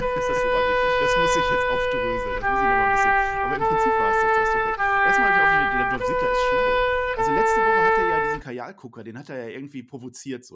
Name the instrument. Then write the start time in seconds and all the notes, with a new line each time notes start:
oboe
0.00 B4
2.41 G4
3.59 A4
4.77 G4
5.99 B4
7.16 A4